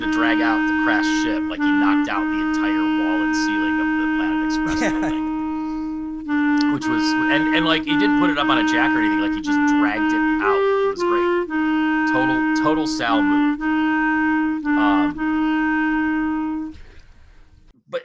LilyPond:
\new Staff \with { instrumentName = "clarinet" } { \time 4/4 \tempo 4 = 115 dis'2. d'4 | dis'1~ | dis'1 | d'4 dis'2 d'4 |
dis'2 d'4 dis'4 | g'4 f'4 dis'2~ | dis'4 d'4 dis'2 | d'4 dis'2. | }